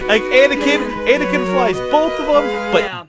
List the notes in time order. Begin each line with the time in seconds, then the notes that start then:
0.00 B3 D#4 F#4 B4
0.28 A#3
0.56 G#3 G#4
0.89 B4
1.14 F#3 F#4 C#5
1.44 A#4
1.72 B3 B4 D#5
2.03 A#3
2.30 G#3 G#4 F5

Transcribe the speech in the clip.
Like Anakin, man. Anakin flies both of them, but Yeah.